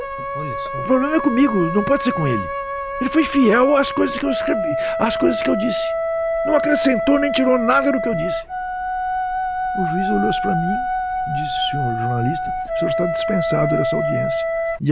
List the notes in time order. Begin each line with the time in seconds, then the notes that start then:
0.00 C#5
4.23 E5
8.46 F#5
12.67 E5